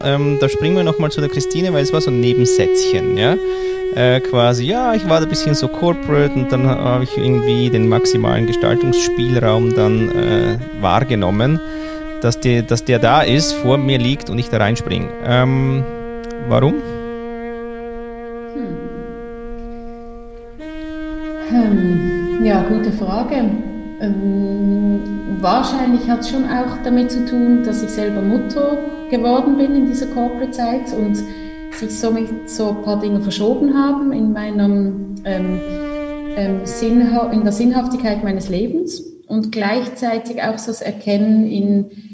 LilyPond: \new Staff \with { instrumentName = "viola" } { \time 4/4 \tempo 4 = 51 gis'4 fis'2. | dis'4 cis'4 gis'8 fis'8 f'4 | fis'8 f'8 dis'2 d'4 | ais1~ |
ais4. dis'4 f'4 dis'8~ | dis'1~ | dis'1~ | dis'2 d'4 ais4 | }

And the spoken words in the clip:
Ähm, da springen wir nochmal zu der Christine, weil es war so ein Nebensätzchen, ja. Äh, quasi, ja, ich war da ein bisschen so corporate und dann habe ich irgendwie den maximalen Gestaltungsspielraum dann äh, wahrgenommen, dass der, dass der da ist, vor mir liegt und ich da reinspringe. Ähm, warum? Hm. Hm. Ja, gute Frage. Ähm, wahrscheinlich hat es schon auch damit zu tun, dass ich selber Mutter geworden bin in dieser Corporate-Zeit und sich somit so ein paar Dinge verschoben haben in meinem ähm, ähm, in der Sinnhaftigkeit meines Lebens und gleichzeitig auch so das Erkennen in